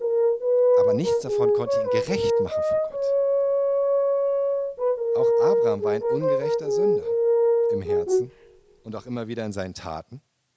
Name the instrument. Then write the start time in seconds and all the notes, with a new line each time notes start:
horn
0.00 A#4
0.40 B4
1.03 A#4
1.26 G#4
1.64 C#5
1.84 B4
2.07 A#4
2.49 D#5
2.90 C#5
4.77 B4
4.97 A#4
5.79 G#4
6.01 A#4
6.20 C5
6.41 A#4
6.63 G#4
7.01 A#4
7.85 G#4
8.07 F#4